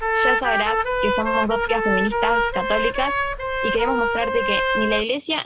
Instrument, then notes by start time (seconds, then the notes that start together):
oboe
0.00 A4
0.42 G4
0.64 A4
0.84 B4
1.24 C5
1.49 A#4
1.68 A4
2.10 A#4
2.52 C5
2.93 C#5
3.38 C5
3.78 A#4
4.20 C5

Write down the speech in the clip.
ya sabrás que somos dos pías feministas católicas y queremos mostrarte que ni la iglesia